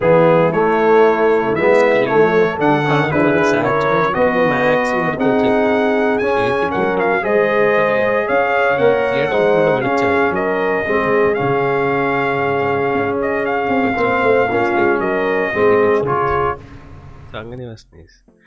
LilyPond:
<<
  \new Staff \with { instrumentName = "trumpet" } { \time 4/4 \tempo 4 = 116 gis'4 cis''2 e''4 | cis''4 fis''4 b'4 cis''4 | dis''2 fis''2 | gis''4 fis''8 f''8 dis''2 |
f''4 fis''2 f''4 | dis''2 f''2~ | f''4. dis''8 f''2~ | f''4 dis''2 cis''4 | }
  \new Staff \with { instrumentName = "horn" } { \time 4/4 e'1~ | e'8 a'4. gis'4 ais'4 | b'2 gis'2~ | gis'4 ais'4 c''2 |
cis''2 c''4 gis'4 | ais'4 gis'2.~ | gis'2. c''4 | f'4 ais'4 gis'2 | }
  \new Staff \with { instrumentName = "trombone" } { \time 4/4 b4 a2 b4 | a4 d'8 cis'8 e'2 | fis'2 dis'2 | cis'2 gis'2~ |
gis'4 ais'4 dis'4 cis'4~ | cis'4 c'4 cis'2~ | cis'2. c'4 | cis'2 c'4 f'4 | }
  \new Staff \with { instrumentName = "tuba" } { \time 4/4 e4 a2 gis4 | a4 d4 d'4 cis'4 | b2 c'2 | cis'4 fis4 gis2 |
cis'4 ais4 gis4 cis'4 | fis4 gis4 cis2~ | cis4 cis'4. c'8 ais8 a8 | ais8 gis8 fis4 gis4 cis4 | }
>>